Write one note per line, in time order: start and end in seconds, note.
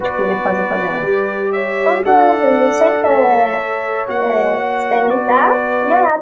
0.00 1.01 B3
0.00 1.02 F#4
0.00 1.51 B4
0.00 1.52 D5
1.01 2.03 G3
1.01 2.04 G4
1.52 2.03 C#5
1.52 2.03 E5
2.04 3.05 D4
2.04 4.07 A4
2.04 3.06 D5
2.04 3.04 F#5
3.04 4.06 A3
3.04 5.09 C#5
3.04 4.05 E5
4.07 5.06 A#3
4.07 6.10 F#4
4.07 5.09 F#5
5.06 6.07 B3
5.06 6.10 B4
5.06 6.10 D5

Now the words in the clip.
de querer fazer para ganhar? Os dois, a gente sempre quer é, experimentar e ganhar